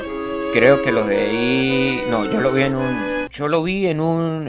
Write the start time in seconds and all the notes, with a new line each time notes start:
0.00 C#3 E4 C#5
0.06 G#4
0.56 C#4
0.86 B3
1.10 A#3 C#5 F#5
1.66 B3 D#4 B4
2.21 C4 A4
2.75 B3 D4 B4 G#5